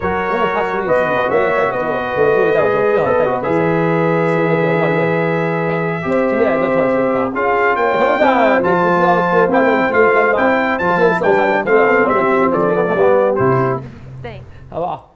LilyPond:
<<
  \new Staff \with { instrumentName = "trumpet" } { \time 4/4 \tempo 4 = 139 cis''2 dis''4 e''4 | dis''1 | e''1~ | e''1~ |
e''4 f''4 g''2 | a''2 g''4 f''4 | g''4 a''4 g''4 f''4 | e''4 d''2 c''4 | }
  \new Staff \with { instrumentName = "horn" } { \time 4/4 ais'2 b'4 cis''4 | b'1~ | b'1~ | b'2 c''2~ |
c''4 gis'4 cis''4 c''4~ | c''1~ | c''2 b'4 a'4 | g'4 a'4 g'2 | }
  \new Staff \with { instrumentName = "trombone" } { \time 4/4 fis'1~ | fis'2 gis'4 a'8 fis'8 | gis'1~ | gis'2 g'2~ |
g'4 f'2 e'4 | f'2 e'4 f'4 | e'4 f'8 e'8 d'4 c'4~ | c'4. b16 a16 b4 e'4 | }
  \new Staff \with { instrumentName = "tuba" } { \time 4/4 fis2 b4 ais4 | b4 a4 gis4 b4 | e1~ | e2 c'2~ |
c'4 cis'4 ais4 c'4 | f2 c'4 a4 | c'4 f4 g4 a8 b8 | c'4 f4 g4 c4 | }
>>